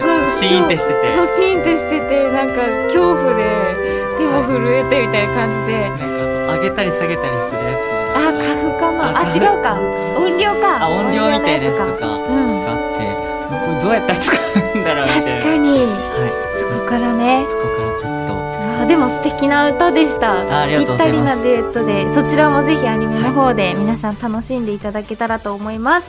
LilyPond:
<<
  \new Staff \with { instrumentName = "trumpet" } { \time 4/4 \tempo 4 = 80 c''8 g''8 f''2 e''4 | d''2 c''2 | e''4 d''4 e''4 fis''4~ | fis''4 e''2. |
fis''2 g''4 e''4 | fis''4 d''2 cis''4 | fis''2. e''4~ | e''4 d''2. | }
  \new Staff \with { instrumentName = "horn" } { \time 4/4 g'4 c''4 d''4. c''8~ | c''4 b'4 g'2 | c''4 b'4 a'2 | b'2 a'2~ |
a'2 b'4 a'4~ | a'4 b'2 a'4~ | a'2 b'2 | a'8 g'8 fis'2. | }
  \new Staff \with { instrumentName = "trombone" } { \time 4/4 e'4 a'4 g'4. a'16 ais'16 | a'4 g'8 f'8 e'2 | g'4. f'8 e'4 d'4~ | d'2 cis'8 d'8 e'8 cis'8 |
d'2. e'4 | d'8 e'8 fis'4 e'2 | d'1 | cis'4 a2. | }
  \new Staff \with { instrumentName = "tuba" } { \time 4/4 c'8 b8 a4 b4 c'4 | f4 g4 c2 | c'4 b4 cis'4 d'8 cis'8 | b8 a8 g4 a8 b8 cis'8 a8 |
d'4 cis'4 b4 cis'4 | d'8 cis'8 b8 a8 g4 a4 | d4 d'8 cis'8 b8 a8 g4 | a4 d2. | }
>>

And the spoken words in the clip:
そうシーンってしてて。そうシーンってしててなんか恐怖で手も震えてみたいな感じで、なんかあと上げたり下げたりするやつもなんか。あカフかなあ違うか。音量か。あ音量みたいなやつとかうん。があって。これどうやったら使うんだろうみたいな。確かに。はいそこからね。そこからちょっと。うわでも素敵な歌でした。あありがとうございます。ぴったりなデュエットでそちらもぜひアニメの方で皆さん楽しんでいただけたらと思います。